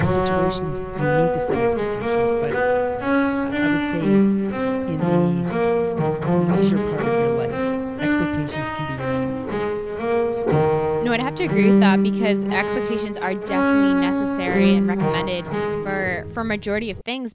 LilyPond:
\new Staff \with { instrumentName = "double bass" } { \time 4/4 \tempo 4 = 120 fis2 b4 ais8 gis8 | ais4 b4 cis'4 d'4 | g4 c'4 f4 ais4 | dis8 f8 g8 gis8 ais4 c'4 |
d'4 dis'4 c'4 gis4 | ais4 dis2 g4~ | g4 gis2 cis'4~ | cis'4 g4 dis4 gis4 | }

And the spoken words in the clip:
situations, you need to set expectations. But I would say, in the leisure part of your life, expectations can be your enemy. No, I'd have to agree with that because expectations are definitely necessary and recommended for for majority of things.